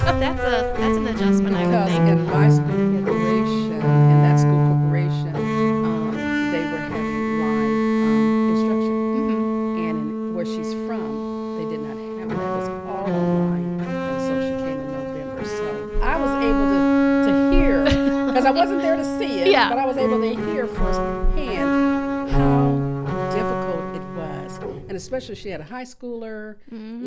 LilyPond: \new Staff \with { instrumentName = "double bass" } { \time 4/4 \tempo 4 = 78 c'8 b8 a8 g8 f8 e8 d8 g8 | a4 d2 a4 | d'4 a2.~ | a1 |
fis4 f4 c'2 | gis4 cis'2.~ | cis'2 a8 gis8 fis4 | cis'4 cis4 fis2 | }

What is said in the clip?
That's a that's an adjustment I would because think. in my school corporation, in that school corporation, um, they were having live um, instruction, Mm-hmm. and in where she's from, they did not have that. It was all online, and so she came in November. So I was able to to hear because I wasn't there to see it, Yeah. but I was able to hear firsthand how difficult it was and especially she had a high schooler Mm-hmm.